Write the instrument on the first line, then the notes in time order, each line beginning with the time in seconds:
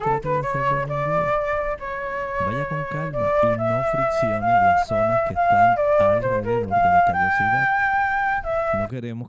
flute
0.00 A4
0.24 B4
0.42 C#5
0.88 D5
1.79 C#5
3.12 D5
3.57 E5
4.40 F5
4.88 E5
5.34 F5
5.76 D5
6.21 C5
6.43 A#4
6.70 F5
7.12 G5
8.43 E5